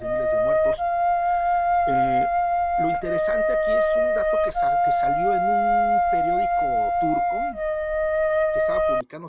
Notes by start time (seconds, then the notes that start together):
0.00 D#5
0.77 F5
3.01 D#5
4.53 F5
7.53 D#5